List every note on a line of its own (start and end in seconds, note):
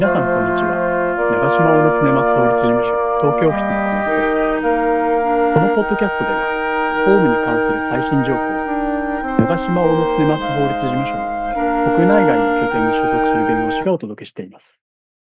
0.00 1.16 F3
0.00 1.18 A3
0.00 3.46 F4
0.00 1.16 C5
1.16 3.47 A#3
1.16 4.06 A#3
1.16 3.44 D5
3.44 4.05 G3
3.44 4.62 G4
3.44 4.59 D#5
4.05 4.62 D#3
4.05 5.21 D#4
4.62 5.77 A#3
4.62 9.24 A#4
4.62 5.77 F5
5.21 5.76 D4
5.76 11.53 D#4
5.76 6.93 D#4
5.76 10.40 G5
6.95 8.08 D#3
8.08 8.65 D#4
8.65 9.21 D4
9.21 9.79 C4
9.21 11.55 C5
9.81 10.37 A#3
10.37 11.53 G#3
10.37 12.68 F5
11.55 12.72 A#3
11.55 12.70 D4
11.55 13.85 A#4
12.68 13.85 D#3
12.68 13.85 D#4
12.68 13.84 G5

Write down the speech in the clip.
皆さん、こんにちは。長島大野常松法律事務所東京オフィスの小松です。このポッドキャストでは、法務に関する最新情報を、長島大野常松法律事務所の国内外の拠点に所属する弁護士がお届けしています。